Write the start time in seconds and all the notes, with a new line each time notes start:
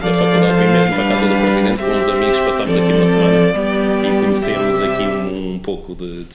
0.00 F3 A4 D5 F5
0.44 C5
0.89 G3 D4 B4
1.76 C4 G4 E5
2.66 F3 A4 D5
3.53 G3 B3 G4
4.41 C3 G3 E5